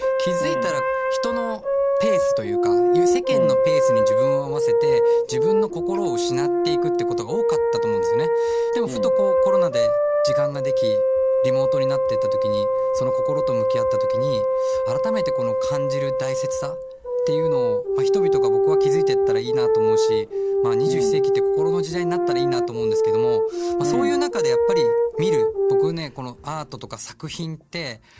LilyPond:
\new Staff \with { instrumentName = "horn" } { \time 4/4 \tempo 4 = 74 c''2 cis''4 f'4 | c''4. ais'4 a'8 f'4~ | f'4 ais'2 c''4 | d''4 c''2.~ |
c''1~ | c''4 b'4 g'2 | a'4 g'2 f'4 | a'4 f'4 ais'4 a'8 g'8 | }